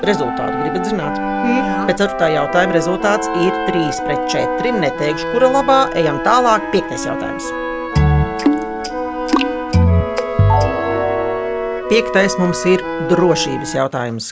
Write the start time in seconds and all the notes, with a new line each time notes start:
0.00 A3 C4 A4 F#5
0.99 G3 D4 B4 G5
1.98 C4 G4 E5
2.45 B3 E4
2.97 A3 C5 F#5
3.94 B3 D#4 B4
4.92 E3 E4 G#5
5.91 E4
6.41 D#4
6.90 C#4 C#5
7.40 B3
7.90 A3 F#5
8.86 B3 D#4 B4
9.84 G#4 C#5 E5
10.83 A#3 F#4
11.81 B3 B4 D#5
12.79 E3 E4 G#5
13.28 D#4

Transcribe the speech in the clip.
rezultātu. Gribat zināt? Jā. Pēc ceturtā jautājuma rezultāts ir 3 pret 4. Neteikšu, kura labā. Ejam tālāk. Piektais jautājums. Piektais mums ir drošības jautājums.